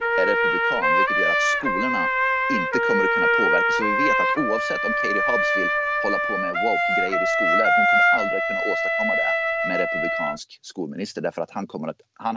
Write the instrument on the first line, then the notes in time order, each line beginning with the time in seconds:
trumpet
0.00 A#4
0.82 C5
1.06 D5
1.64 C5
2.71 A#4
3.81 C5
4.36 D5
6.54 F5
7.11 E5
7.64 F5
8.18 E5